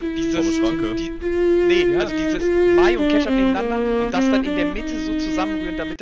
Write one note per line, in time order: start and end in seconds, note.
0.01 1.20 E4
1.20 2.07 F4
2.07 2.37 D#4
2.40 2.97 F4
2.97 3.25 D4
3.25 3.55 C4
3.57 4.13 A#3
4.13 4.42 C4
4.44 4.74 D4
4.77 5.96 D#4